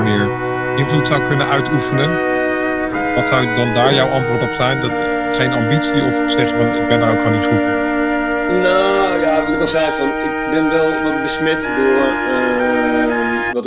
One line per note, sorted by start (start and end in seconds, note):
0.00 1.95 B2
0.00 4.85 D#4
0.00 2.90 F#4
0.00 1.92 B4
1.92 2.92 B3
1.92 2.88 D#5
2.92 3.90 G#3
2.92 3.89 B4
2.92 3.41 F5
3.41 3.63 F#5
3.63 3.87 G#5
3.88 4.83 D#3
3.88 13.53 A#4
3.88 4.85 F#5
4.83 9.67 A#3
4.83 9.69 D4
4.83 9.72 F5
9.70 11.61 D#4
9.70 11.65 D#4
9.70 11.62 G5
11.61 12.58 D4
11.61 12.61 F4
11.61 12.59 G#5
12.59 13.53 D#4
12.59 13.09 D#4
12.59 13.07 G5
13.09 13.53 F4
13.09 13.53 G#5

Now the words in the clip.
meer invloed zou kunnen uitoefenen wat zou dan daar jouw antwoord op zijn? Dat, uh, geen ambitie of zeggen van ik ben daar ook gewoon niet goed in? Eh? Nou ja, wat ik al zei, van, ik ben wel wat besmet door uh, wat